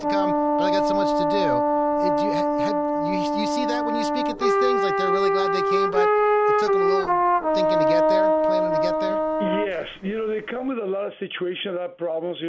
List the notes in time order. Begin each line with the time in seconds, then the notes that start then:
0.00 D4
4.40 G4
5.93 G#4
6.66 G4
7.06 F4
7.42 D#4